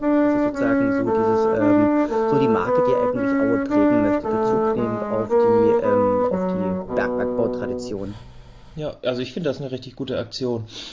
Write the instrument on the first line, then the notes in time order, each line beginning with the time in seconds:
bassoon
0.00 D4
0.52 C#4
1.05 A3
1.57 D4
2.09 A3
2.63 B3
3.13 C#4
3.69 D4
4.22 A3
4.75 G#3
5.28 A#3
5.82 B3
6.30 F#3
6.86 B2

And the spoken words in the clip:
Das ist sozusagen so dieses, ähm, so die Marke, die eigentlich Aue prägen möchte, Bezug nehmen auf die, ähm, auf die Bergbergbautradition. Ja, also ich finde das eine richtig gute Aktion.